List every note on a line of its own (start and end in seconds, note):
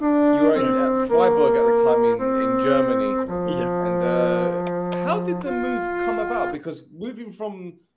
0.00 0.54 D4
0.54 1.08 C4
1.09 2.17 A#3
2.17 3.26 C4
3.27 5.44 F3
5.44 6.53 F4